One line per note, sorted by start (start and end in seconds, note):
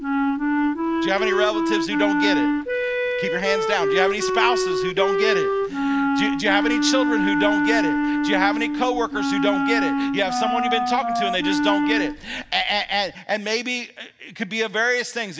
0.00 0.37 C#4
0.37 0.74 D4
0.74 1.12 E4
1.14 1.49 F#4
1.49 1.87 E4
1.87 2.63 D4
2.65 3.41 B4
3.42 3.77 A4
3.77 4.15 G4
4.16 4.92 F#4
4.95 5.69 G4
5.69 6.42 C#4
6.42 9.08 D4
9.10 10.24 C#4
10.24 10.98 B3
10.98 11.36 A#3
11.38 12.14 D4